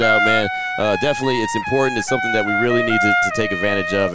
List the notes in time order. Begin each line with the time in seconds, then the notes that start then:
0.01 F5
0.41 F#5
0.82 G#5
1.23 A#5
1.63 G#5
2.07 F#5
2.46 F5
2.69 D#5
2.89 F5
3.30 D#5